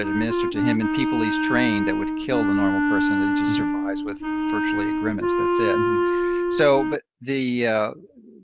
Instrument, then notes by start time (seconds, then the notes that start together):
clarinet
0.00 D#4
0.27 F4
0.52 D4
0.77 D#4
2.27 D4
4.20 D#4
5.18 F4
6.69 D#4